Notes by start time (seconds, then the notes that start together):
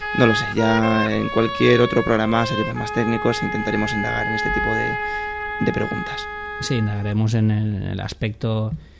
0.00 G#4
0.57 A#4
0.81 C5
1.09 C#5
2.22 C5
2.74 G#4